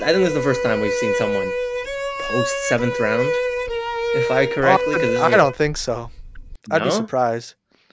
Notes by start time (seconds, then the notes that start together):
0.00 B4
1.85 C#5
2.78 B4
3.67 A#4
4.62 B4